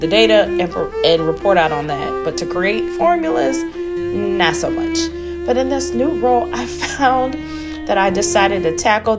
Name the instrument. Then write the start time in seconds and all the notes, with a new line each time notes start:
viola
0.01 E4
0.45 F4
0.70 G4
0.91 A4
1.16 G4
1.41 F4
1.62 A#4
1.88 G4
2.30 F4
3.24 E4
3.74 F4
4.66 E4
5.10 F4
6.99 D#4
7.90 F4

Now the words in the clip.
the data and, and report out on that, but to create formulas, not so much. But in this new role, I found that I decided to tackle